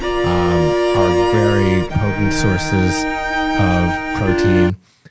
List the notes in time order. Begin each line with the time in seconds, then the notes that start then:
0.00 A#3 F4 D5 A#5
1.88 D#3 D#4 A#4 G5
2.82 D#4
4.25 D4 F4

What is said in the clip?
um, are very potent sources of protein.